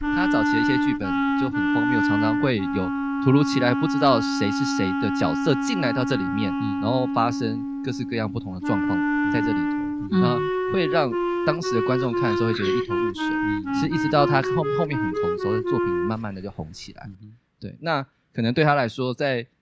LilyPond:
\new Staff \with { instrumentName = "clarinet" } { \time 4/4 \tempo 4 = 119 d'2 cis'4 d'4~ | d'4 cis'2.~ | cis'1~ | cis'1~ |
cis'4 d'2. | fis'2 f'4 fis'4 | f'4 fis'8 f'8 dis'4 cis'8 dis'8 | f'8 fis'8 gis'8 dis'8 gis'8 fis'8 f'4 | }